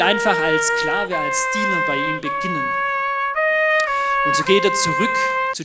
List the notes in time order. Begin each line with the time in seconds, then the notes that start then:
0.00 A#4
1.11 C5
2.23 C#5
3.34 D#5
3.86 C#5
4.45 C5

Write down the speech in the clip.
einfach als Sklave, als Diener bei ihm beginnen. Und so geht er zurück zu